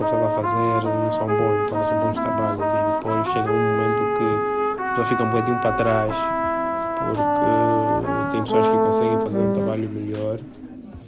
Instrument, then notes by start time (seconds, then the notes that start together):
trombone
0.00 D#4
0.42 F4
0.84 D#4
1.27 G#4
1.73 D#4
2.15 E4
2.59 D#4
3.06 E4
3.25 F#4
3.46 G#4
4.77 F#4
6.09 E4
7.15 D4
8.03 C#4
8.48 A3
9.30 G3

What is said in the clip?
a pessoa está a fazer não são bons, não estão a fazer bons trabalhos e depois chega um momento que pessoa fica um bocadinho para trás porque tem pessoas que conseguem fazer um trabalho melhor